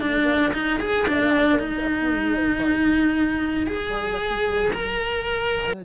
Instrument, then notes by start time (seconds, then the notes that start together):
cello
0.00 D4
0.53 D#4
0.79 G#4
1.07 D4
1.58 D#4
3.67 G#4
4.73 A#4